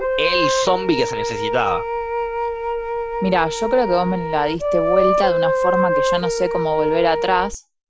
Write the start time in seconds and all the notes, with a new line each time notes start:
0.00 C5
0.65 A#4
4.59 D5
5.22 C5
6.20 A#4